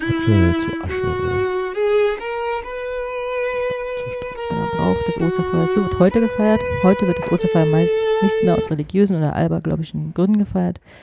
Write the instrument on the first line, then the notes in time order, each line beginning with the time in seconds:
violin
0.00 E4
0.89 F#4
1.74 G#4
2.19 A#4
2.63 B4
4.35 A#4
5.20 F#4
6.09 B4
7.38 A4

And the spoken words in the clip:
Asche zu Asche. Staub zu Staub. Genau, Brauch des Osterfeuers. So wird heute gefeiert. Heute wird das Osterfeuer meist nicht mehr aus religiösen oder abergläubischen Gründen gefeiert.